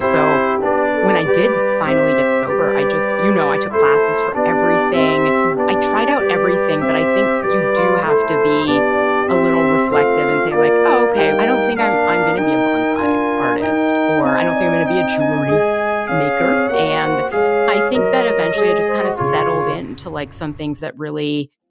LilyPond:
<<
  \new Staff \with { instrumentName = "trumpet" } { \time 4/4 \tempo 4 = 97 c''4 d''2 e''4 | d''2 c''4 d''4 | e''4 d''2 e''4 | d''4 c''4 d''4 e''4 |
f''4 d''4 g''4 f''4 | g''4 gis''4 g''4 gis''4 | g''8 gis''4. f''4 fis''4 | f''4 dis''2 cis''4 | }
  \new Staff \with { instrumentName = "horn" } { \time 4/4 g'4. a'8 b'4 c''4 | b'2 a'4 g'4~ | g'2 b'4 c''4 | b'4 a'4 g'2 |
f'2 dis'4 ais'4~ | ais'2. c''8 d''8 | dis''2 cis''4. c''8 | cis''2~ cis''8 c''8 gis'4 | }
  \new Staff \with { instrumentName = "trombone" } { \time 4/4 e'4 d'4 g'2~ | g'2 e'4 d'4 | c'4 d'4 g'2~ | g'8 f'8 e'4 d'4 c'4~ |
c'4 ais2 d'4 | dis'4 f'4 dis'2~ | dis'4 gis'2 fis'4 | gis'4 ais'4 gis'8. fis'16 f'4 | }
  \new Staff \with { instrumentName = "tuba" } { \time 4/4 c'4 b4 g4 c'4 | g2 a4 b4 | c'4 b4 g4 c'4 | g4 a4 b4 c'4 |
a4 ais4 g4 ais4 | dis'4 d'4 dis'4 c'4~ | c'4 gis4 cis'8 c'8 ais4 | gis4 fis4 gis4 cis4 | }
>>